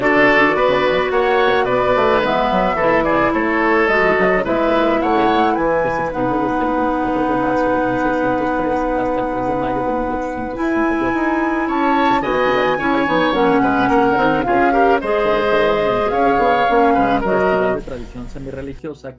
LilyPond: <<
  \new Staff \with { instrumentName = "flute" } { \time 4/4 \tempo 4 = 108 d''2 fis''4 d''4 | e''4. d''8 cis''4 dis''4 | e''4 fis''4 gis''4 fis''4~ | fis''1~ |
fis''2. gis''4~ | gis''4 a''4 gis''2 | fis''2 f''4 dis''4~ | dis''4 f''2 dis''4 | }
  \new Staff \with { instrumentName = "oboe" } { \time 4/4 a'4 b'4 cis''4 b'4~ | b'4 a'8 gis'8 a'2 | b'4 cis''4 b'2~ | b'1~ |
b'1~ | b'4 cis''4 dis''4 cis''4~ | cis''8 b'8 ais'4 gis'8 ais'8 c''4~ | c''4 cis''4. b'8 ais'4 | }
  \new Staff \with { instrumentName = "clarinet" } { \time 4/4 fis'1 | b4 e'2 fis'4 | e'2. dis'4~ | dis'1~ |
dis'2. e'4~ | e'2 fis'4 e'8 dis'8 | cis'4. dis'8 f'8 g'8 gis'4~ | gis'2 cis'4 fis'4 | }
  \new Staff \with { instrumentName = "bassoon" } { \time 4/4 d'4 b4 ais4 b8 a8 | gis8 fis8 e4 a4 gis8 fis8 | gis4 a4 e4 b4~ | b1~ |
b2. e'4 | dis'4 cis'4 b4 cis'8 b8 | ais8 gis8 ais8 c'8 cis'4 gis4~ | gis4 cis'8 b8 ais8 gis8 fis4 | }
>>